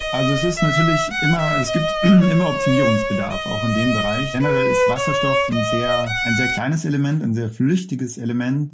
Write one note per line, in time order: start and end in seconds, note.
0.00 0.54 D#5
0.56 1.10 E5
1.10 1.38 F#5
1.38 1.65 E5
1.65 2.20 D#5
2.20 3.30 C#5
3.30 4.40 D#5
4.40 4.95 B4
4.95 5.50 C#5
5.52 6.06 D#5
6.06 6.59 F#5